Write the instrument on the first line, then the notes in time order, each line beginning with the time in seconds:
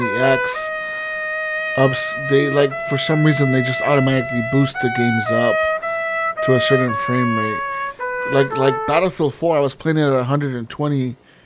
trumpet
0.00 B4
0.53 D#5
2.70 E5
4.73 F#5
5.25 D#5
5.81 E5
6.36 D#5
6.87 C#5
7.99 B4
8.50 A4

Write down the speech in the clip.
the X. Ups, they like for some reason they just automatically boost the games up to a certain frame rate. Like like Battlefield 4, I was playing it at 120